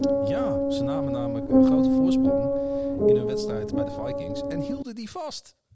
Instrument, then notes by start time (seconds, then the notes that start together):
tuba
0.00 C#4
1.51 C4
2.24 C#4
3.00 G#3
3.72 C#4